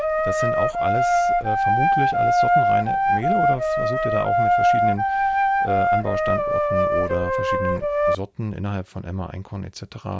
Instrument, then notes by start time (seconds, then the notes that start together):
flute
0.00 D#5
0.72 F5
1.43 G5
2.12 F5
2.85 G5
3.21 F5
3.57 D#5
4.24 F5
4.97 G5
5.67 F5
6.03 D#5
6.37 D5
7.08 C5
7.81 D5